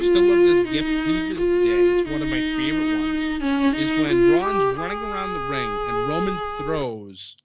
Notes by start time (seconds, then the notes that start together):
0.00 F4
0.64 D#4
1.38 F4
2.05 D#4
3.40 C#4
3.72 D#4
4.09 F4
4.41 G4
4.76 G#4